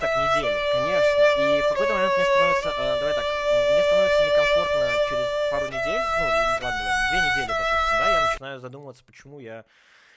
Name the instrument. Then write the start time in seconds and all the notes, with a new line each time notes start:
violin
0.00 E5
0.43 D5
1.74 C#5
2.62 D5
5.72 E5
6.61 F#5
7.48 E5